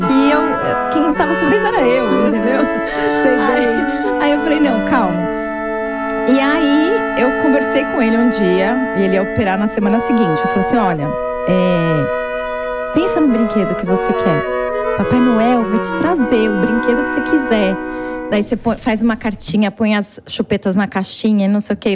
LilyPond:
<<
  \new Staff \with { instrumentName = "flute" } { \time 4/4 \tempo 4 = 104 a'4 b'4 cis''4 d''4 | e''4 fis''2. | e''1~ | e''1~ |
e''4 fis''2 dis''4~ | dis''2. e''4 | fis''8 e''8 dis''4 cis''2 | b'1 | }
  \new Staff \with { instrumentName = "oboe" } { \time 4/4 e'2 a'4 b'4 | a'2. b'4~ | b'4 a'2.~ | a'1~ |
a'4 cis''2 b'4~ | b'1 | cis''4. b'4. ais'4 | fis'1 | }
  \new Staff \with { instrumentName = "clarinet" } { \time 4/4 cis'4 b4 fis'2 | e'4 d'2.~ | d'2 cis'2~ | cis'1~ |
cis'4 fis'2.~ | fis'2. gis'4 | fis'4. gis'16 a'16 gis'4 fis'8 e'8 | dis'1 | }
  \new Staff \with { instrumentName = "bassoon" } { \time 4/4 a4 gis4 fis4 e8 d8 | cis4 d4 d'8 cis'8 b8 a8 | g4 a2.~ | a1~ |
a4 ais2 b4~ | b2~ b8 ais8 gis4 | ais4 b4 e4 fis4 | b,1 | }
>>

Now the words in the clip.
que eu. eu- Quem tava sofrendo era eu, entendeu? Sei bem. Aí, aí eu falei, não, calma. E aí eu conversei com ele um dia, e ele ia operar na semana seguinte. Eu falei assim: olha, é, pensa no brinquedo que você quer. Papai Noel vai te trazer o brinquedo que você quiser. Daí você põe- faz uma cartinha, põe as chupetas na caixinha, não sei o que,